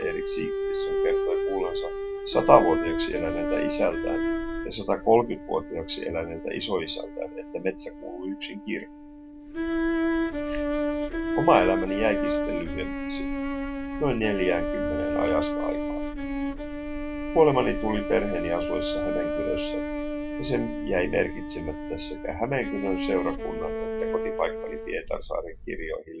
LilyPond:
\new Staff \with { instrumentName = "viola" } { \time 4/4 \tempo 4 = 77 g'2. e'4 | d'4 e'4 d'2~ | d'1~ | d'16 e'4 d'4 e'4 d'8.~ |
d'16 cis'2 d'4.~ d'16~ | d'8. cis'8 d'2~ d'8.~ | d'1~ | d'4 cis'4 a2 | }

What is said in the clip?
Erik Siegfriedson kertoi kuullensa satavuotiaaksi eläneeltä isältään ja 130-vuotiaaksi eläneeltä isoisältään, että metsä kuuluu yksin kirkko. Oma elämäni jäikin sitten lyhyemmäksi, noin 40 ajasta aikaa. Kuolemani tuli perheeni asuessa Hämeenkyrössä, ja se jäi merkitsemättä sekä Hämeenkyrön seurakunnan että kotipaikkani Pietarsaaren kirjoihin